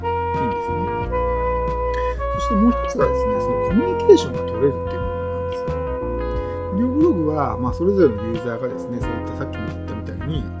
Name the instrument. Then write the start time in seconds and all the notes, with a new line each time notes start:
saxophone
0.01 A#4
1.09 B4
2.16 C#5
2.95 B4
3.74 A#4
4.27 B4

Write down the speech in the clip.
いいんですよね。そしてもう一つがですねそのコミュニケーションが取れるっていう部分。無料ブログは、まあ、それぞれのユーザーがですねそういったさっきも言ったみたいに、